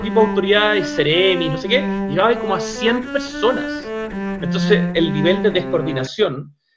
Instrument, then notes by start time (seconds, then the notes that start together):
cello
0.00 G3
0.55 D4
1.10 C4
1.63 G3
2.22 A3
2.74 B3
3.04 C#4
3.31 D4
3.83 A3
4.12 G3
4.40 F3
4.95 G3
5.52 C3